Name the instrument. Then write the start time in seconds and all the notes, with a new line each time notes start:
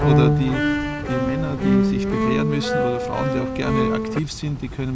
double bass
0.00 D3
0.52 D4
1.06 C4
1.58 G3
2.10 A3
2.62 B3
3.13 C4
3.64 A3